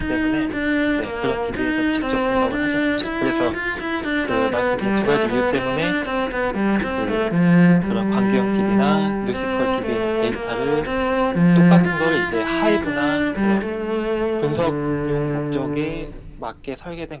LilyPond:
\new Staff \with { instrumentName = "cello" } { \time 4/4 \tempo 4 = 119 dis'4 d'4 ais4 dis'4 | c'4 d'4 e'4 f'8 e'8 | d'8 c'8 b8 g8 a8 b8 c'8 d'8 | c'8 b8 g8 c'8 a8 f4 g8~ |
g2~ g8 c'4 a8~ | a8 ais4 c'4 f4 f'8~ | f'8 e'4 d'4 g8 a4~ | a4 d2. | }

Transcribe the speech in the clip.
때문에 네, 그런 DB에서 직접 분석을 하진 않죠. 그래서 그 말씀드린 두 가지 이유 때문에 그 그런 관계형 DB나 NoSQL DB에 있는 데이터를 똑같은 거를 이제 Hive나 그런 분석용 목적에 맞게 설계된